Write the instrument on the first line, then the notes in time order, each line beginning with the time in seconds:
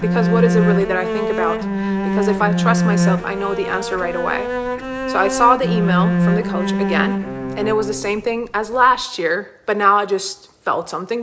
cello
0.00 F3
0.83 A3
1.60 G3
2.40 F3
3.19 A#3
3.99 B3
4.80 C4
5.63 F3
6.41 G3
7.22 C3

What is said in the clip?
Because what is it really that I think about? Because if I trust myself, I know the answer right away. So I saw the email from the coach again, and it was the same thing as last year, but now I just felt something